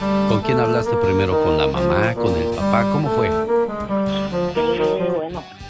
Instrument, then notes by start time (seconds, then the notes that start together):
bassoon
0.00 G3
0.42 A3
0.84 A#3
1.29 D#3
1.73 F3
2.14 A#2
2.59 G3
3.04 A3
3.46 A#3
3.67 G#3
3.88 G3
4.30 F3
4.54 A#3
4.77 D#3
4.98 F3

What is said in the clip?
¿Con quién hablaste primero? ¿Con la mamá? ¿Con el papá? ¿Cómo fue? Eh, bueno,